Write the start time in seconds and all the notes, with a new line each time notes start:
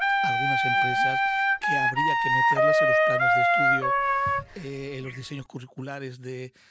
0.00 G5
1.61 G#5
1.95 A#5
2.56 D#5
3.19 F5
3.81 C#5